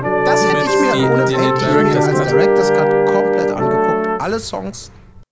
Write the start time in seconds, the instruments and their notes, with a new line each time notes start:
0.00 tuba F#3, trombone D4, horn A4, trumpet D5
0.66 tuba G3, horn G4, trumpet C5
0.98 tuba C3, trombone D#4, trumpet A#4
1.31 trombone C4, trumpet A4
1.62 tuba D3, trombone A3, horn F#4
1.92 trombone D4, trumpet G4
2.10 trombone C4
2.26 tuba G3, trombone A#3, horn D4
3.56 tuba F#3, trombone A3, trumpet A4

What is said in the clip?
das hätte ich mir, die- ohne, die- hätte ich mir als Cut? Director's Cut komplett angeguckt. Alle Songs,